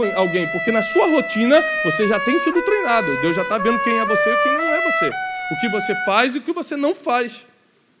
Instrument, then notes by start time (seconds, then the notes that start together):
trumpet
0.02 E5
1.52 D#5
2.01 C#5
2.54 B4
3.57 C#5
4.07 D5
4.58 E5
5.11 F#5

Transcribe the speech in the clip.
alguém, porque na sua rotina você já tem sido treinado. Deus já está vendo quem é você e quem não é você o que você faz e o que você não faz.